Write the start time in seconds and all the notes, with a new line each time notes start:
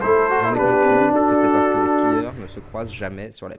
0.00 A3 E4 A4 C5
0.30 F#4
0.43 E4
0.53 D4 G4 B4
0.60 B3
0.83 C4
1.11 D4 F#4 A4